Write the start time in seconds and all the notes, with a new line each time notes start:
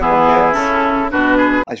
0.00 E3 B3 E4 G#4
0.52 C#3 C#4 A4
1.09 B2 D4 F#4 B4
1.37 G#4